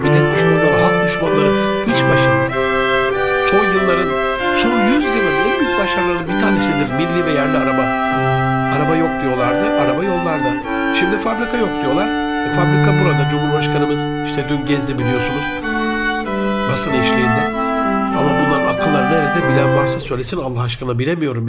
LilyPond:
<<
  \new Staff \with { instrumentName = "violin" } { \time 4/4 \tempo 4 = 96 d''2. c''4 | e''4 g''4 e''4 f''4 | g''4 a''4 g''8 f''8 e''4~ | e''2. d''4 |
a''4 g''4 fis''2~ | fis''1 | g''4 fis''4 e''2~ | e''4 d''2 c''4 | }
  \new Staff \with { instrumentName = "oboe" } { \time 4/4 a'2 b'4 g'4 | c''4 d''4. c''4 b'8 | c''2 b'4 g'4~ | g'1~ |
g'4 a'2.~ | a'1 | b'4 fis'4 b'4 a'4 | e'4 a'4 g'2 | }
  \new Staff \with { instrumentName = "clarinet" } { \time 4/4 f'8 g'8 a'4 g'4 e'4 | g'2. f'4 | g'4 f'4 d'4 c'4~ | c'2. d'4 |
c'8 d'8 e'4 d'2~ | d'1~ | d'2. c'8 b8 | c'2 b4 e'4 | }
  \new Staff \with { instrumentName = "double bass" } { \time 4/4 d8 e8 f4 g4 c4 | c'4 b4 c'4 d'4 | e'4 f'4 g4 c'4~ | c'4 c4 c'4 b4 |
c'4 cis'4 d'2 | d2. d'8 cis'8 | b4 a4 g4 a4~ | a8 g8 f4 g4 c4 | }
>>